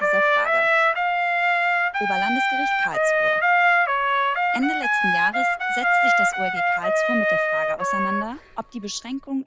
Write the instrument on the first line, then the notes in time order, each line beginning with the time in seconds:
trumpet
0.00 D5
0.45 E5
0.95 F5
1.93 G5
2.92 D#5
3.41 F5
3.86 C#5
4.35 F5
4.62 F#5
4.82 G#5
5.33 F5
5.59 F#5
5.83 F5
6.32 F#5
6.56 F5
6.82 D#5
7.78 C#5